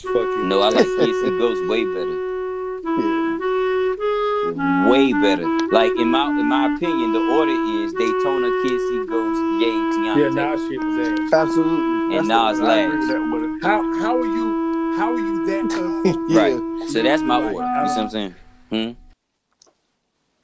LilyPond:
\new Staff \with { instrumentName = "clarinet" } { \time 4/4 \tempo 4 = 106 fis'1~ | fis'4 e'4 fis'4 gis'4 | cis'4 d'8 e'8 fis'8 e'8 d'4 | e'2 fis'2 |
e'2. dis'4 | e'2 dis'2 | e'1~ | e'2 dis'4 b4 | }